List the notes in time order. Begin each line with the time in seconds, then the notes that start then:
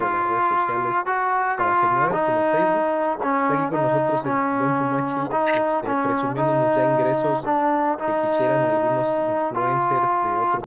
0.00 F4
1.06 F#4
1.58 F4
2.12 D#4
3.22 C#4
3.72 D#4
4.24 C#4
5.31 D#4
5.86 C#4
6.36 D#4
7.45 D4
7.98 D#4
9.54 F4